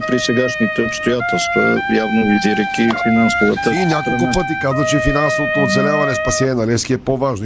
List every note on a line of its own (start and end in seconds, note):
0.00 1.18 D#5
1.18 1.76 F5
1.76 2.92 G5
2.92 3.51 F5
3.55 4.70 G5
4.70 6.45 D#5